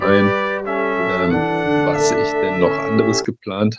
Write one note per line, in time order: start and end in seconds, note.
0.00 0.97 G3
0.00 0.64 G4
0.00 0.65 B4
0.00 0.62 D5
0.65 1.30 C#4
0.65 2.93 A4
0.65 1.30 E5
0.97 1.30 F#3
1.30 1.64 E3
1.30 2.60 D4
1.30 1.94 F#5
1.64 1.96 D3
1.94 3.25 A3
1.94 3.24 E5
2.60 3.25 C#4
2.93 3.25 G4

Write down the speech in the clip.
ein, ähm, was ich denn noch anderes geplant